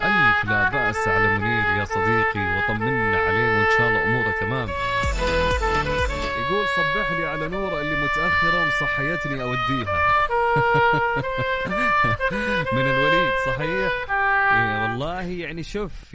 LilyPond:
\new Staff \with { instrumentName = "oboe" } { \time 4/4 \tempo 4 = 128 gis'4 fis'8 gis'8 a'4 gis'4 | a'4 gis'4 a'2~ | a'2 cis''4 b'4 | a'8 b'8 cis''2. |
d''1 | dis''4 d''4 ais'2 | c''4 d''4 c''16 b'8. c''4~ | c''4 b'4 g'2 | }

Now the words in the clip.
ألف لا بأس على منير يا صديقي وطمنا عليه وإن شاء الله أموره تمام. يقول صبح لي على نور اللي متأخرة ومصحيتني أوديها. من الوليد صحيح؟ إيه، والله يعني شوف